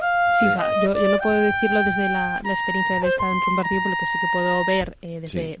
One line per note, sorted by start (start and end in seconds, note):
0.00 0.57 F5
0.57 0.88 D#5
0.92 1.20 D5
1.20 2.41 G5
2.44 3.02 A#5
3.02 3.18 C5
3.18 3.63 C6
3.63 4.82 A#5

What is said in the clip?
Sí, Eh, o sea, yo, yo no puedo decirlo desde la, la experiencia de haber estado dentro de un partido, pero lo que sí que puedo ver eh, desde, Sí.